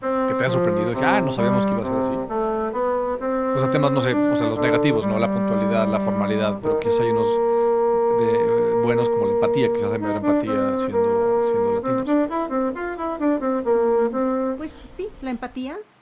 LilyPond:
\new Staff \with { instrumentName = "bassoon" } { \time 4/4 \tempo 4 = 132 c'4 f4 c4 g4 | c4 a4 b4 c'4~ | c'4 d'4 d4 g4~ | g2~ g8 dis8 ais4~ |
ais1~ | ais2 dis'8 d'8 c'4 | ais2 c'8 d'8 e'8 c'8 | f'8 e'8 d'8 c'8 ais4 c'4 | }